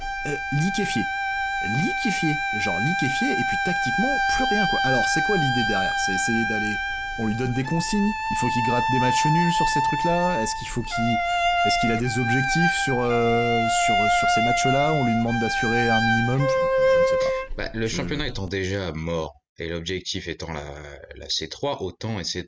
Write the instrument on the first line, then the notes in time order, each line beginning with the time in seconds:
violin
0.00 G5
7.64 A5
10.90 F5
12.03 G5
13.09 F5
15.26 G5
16.38 C5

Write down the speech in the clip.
euh, liquéfié. Liquéfié. Genre liquéfié, et puis tactiquement, plus rien, quoi. Alors, c'est quoi l'idée derrière? C'est essayer d'aller... On lui donne des consignes, il faut qu'il gratte des matchs nuls sur ces trucs-là, est-ce qu'il faut qu'il est-ce qu'il a des objectifs sur euh, sur sur ces matchs-là? On lui demande d'assurer un minimum? Je, ne sais pas. Bah, le championnat étant déjà mort et l'objectif étant la, la C3, autant essayer de